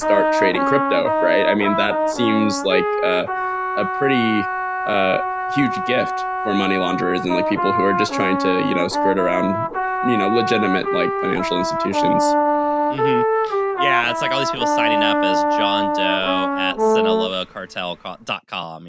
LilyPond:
\new Staff \with { instrumentName = "trombone" } { \time 4/4 \tempo 4 = 111 dis'4 cis'4 dis'4 e'8 dis'8 | cis'4 gis'4 fis'2~ | fis'1~ | fis'4. dis'8 f'4 cis'4~ |
cis'8 d'8 e'4 fis'2 | g'4 e'4 d'2 | a'4 g'8 f'8 e'4 d'4~ | d'2 cis'4 a4 | }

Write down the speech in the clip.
start trading crypto, right? I mean, that seems like uh, a pretty uh, huge gift for money launderers and like people who are just trying to, you know, skirt around, you know, legitimate like financial institutions. Mm-hmm. Yeah, it's like all these people signing up as John Doe at SinaloaCartel.com,